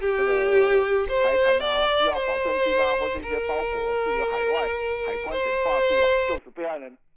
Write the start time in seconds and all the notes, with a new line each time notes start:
0.00 G4
1.08 C5
1.60 D5
2.13 C5
3.22 A#4
5.31 C5